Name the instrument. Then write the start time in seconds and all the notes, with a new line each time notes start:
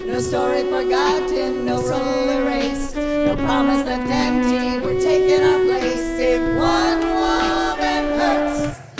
viola
0.00 F#4
1.93 C#4
2.94 D4
3.36 C#4
3.87 B3
4.82 F#4
5.80 E4
7.76 D4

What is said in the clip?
No story forgotten, no role erased, no promise left empty. We're taking our place. If one woman hurts,